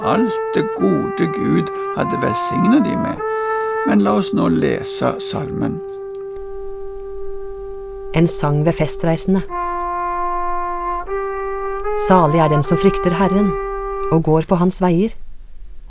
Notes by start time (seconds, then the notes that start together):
0.00 A4
0.79 G4
1.98 F4
2.76 E4
3.18 A4
3.94 G4
9.48 F4
11.06 G4
11.83 G#4
12.24 F4
12.64 G4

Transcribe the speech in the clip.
alt det gode Gud hadde velsigna de med. Men la oss nå lese salmen. En sang ved festreisende. Salig er den som frykter Herren og går på hans veier.